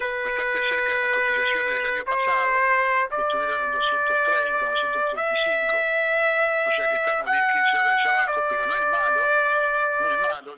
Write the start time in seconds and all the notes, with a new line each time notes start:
0.00 B4
2.06 C5
3.10 D5
5.16 E5
7.26 F#5
8.27 D5